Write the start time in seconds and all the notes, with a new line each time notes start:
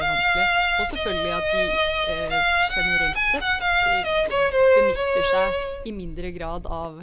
0.00 F5
0.95 D#5
2.30 F5
2.69 F#5
3.15 G#5
3.41 F#5
3.60 F5
4.04 D#5
4.30 C#5
4.51 C5
4.95 C#5